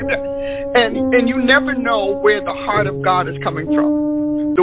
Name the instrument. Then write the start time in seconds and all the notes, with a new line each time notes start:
tuba
0.00 C#4
0.93 C4
1.82 C#4
2.75 C#3
3.66 D4